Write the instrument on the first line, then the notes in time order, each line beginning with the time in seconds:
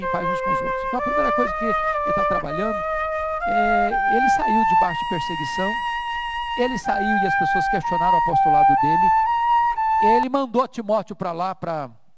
flute
0.01 C5
0.98 D5
1.46 D#5
1.93 D5
2.46 D#5
3.40 F5
3.90 G5
4.40 A5
4.87 A#5
6.83 G5
7.82 A#5
8.31 G5
8.76 A5
9.25 A#5
9.75 A5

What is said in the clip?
em paz uns com os outros. Então a primeira coisa que ele está trabalhando, é, ele saiu debaixo de perseguição, ele saiu e as pessoas questionaram o apostolado dele, ele mandou Timóteo para lá para